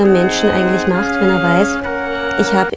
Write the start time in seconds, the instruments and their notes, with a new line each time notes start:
0.00 cello C4, horn D#4, trumpet G#4, oboe F#5
0.93 cello C#4, horn C#4, oboe F5
1.83 cello A#3, trumpet A#4, oboe F#5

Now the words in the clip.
einem Menschen eigentlich macht, wenn er weiß, ich habe